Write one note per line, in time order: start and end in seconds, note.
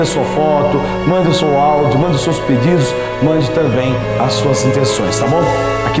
0.00 1.99 F#3
0.00 3.99 F#4
0.00 2.01 A#4
0.00 2.00 C#5
1.99 3.99 B3
1.99 4.00 B4
1.99 5.02 D#5
3.99 5.00 G#3
3.99 5.98 G#4
3.99 4.99 C5
4.99 5.98 C#4
4.99 5.98 C#5
4.99 5.98 E5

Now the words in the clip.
a sua foto, mande o seu áudio, mande os seus pedidos, mande também as suas intenções, tá bom? Aqui